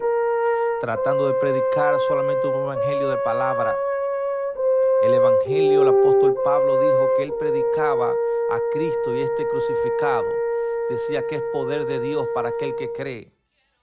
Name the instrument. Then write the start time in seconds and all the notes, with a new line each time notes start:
horn
0.00 A#4
0.93 C5
2.73 C#5
4.55 C5
5.45 G4
6.35 C5
7.28 A#4